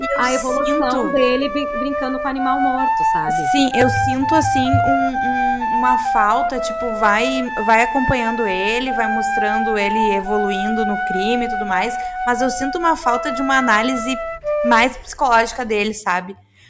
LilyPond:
\new Staff \with { instrumentName = "flute" } { \time 4/4 \tempo 4 = 129 e''4 d''4 cis''4 d''4~ | d''4 fis''4 a''4 fis''4 | g''4 a''8 g''8 f''4 g''4 | a''4 g''8 f''8 e''2 |
a''2. g''4~ | g''4 a''4 fis''2~ | fis''1 | e''2. d''4 | }